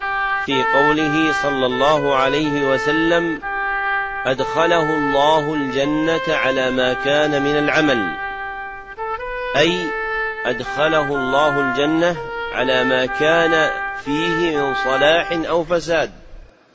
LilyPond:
\new Staff \with { instrumentName = "oboe" } { \time 4/4 \tempo 4 = 124 g'4 a'4 g'4. a'8 | b'4 a'2 g'4~ | g'4 a'2. | c''2 g'2~ |
g'2~ g'8 a'8 b'4 | a'2 g'4 f'4~ | f'4 ais'4 a'4 g'4~ | g'4 a'4 g'2 | }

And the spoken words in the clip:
في قوله صلى الله عليه وسلم أدخله الله الجنة على ما كان من العمل أي أدخله الله الجنة على ما كان فيه من صلاح أو فساد.